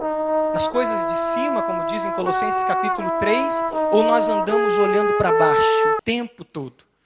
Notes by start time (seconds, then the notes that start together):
0.00 D#4
0.73 E4
2.25 F#4
2.98 E4
3.73 D#4
4.49 G#4
5.26 A4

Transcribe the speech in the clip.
Nas coisas de cima, como diz em Colossenses capítulo 3? Ou nós andamos olhando para baixo o tempo todo,